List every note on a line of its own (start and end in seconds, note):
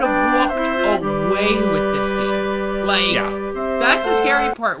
0.00 0.51 B3
0.00 0.52 D4
0.00 0.48 D5
0.00 0.49 G5
0.48 1.01 C4
0.48 0.98 C5
0.48 0.99 E5
0.54 0.75 E4
0.75 0.99 F4
0.99 3.53 G3
0.99 4.02 G4
0.99 3.54 B4
0.99 3.52 D5
3.53 4.02 C4
3.53 4.54 C5
3.53 4.03 E5
4.02 4.53 A3
4.02 4.54 A4
4.02 4.54 F#5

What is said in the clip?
have walked away with this game. Like, Yeah. that's the scary part,